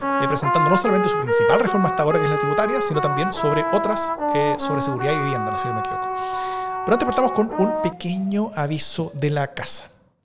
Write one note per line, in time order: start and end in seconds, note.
0.01 0.42 C#4
0.44 0.84 F4
0.84 1.25 G#4
1.27 1.65 A#4
1.65 2.07 F#4
2.09 2.92 G#4
2.93 3.34 F#4
3.36 4.18 E4
4.18 4.58 D4
4.58 4.98 C#4
4.98 7.48 F#4
7.52 7.93 D#4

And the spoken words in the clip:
presentando no solamente su principal reforma hasta ahora, que es la tributaria, sino también sobre otras, sobre seguridad y vivienda, no sé si me equivoco. Pero antes partamos con un pequeño aviso de la casa.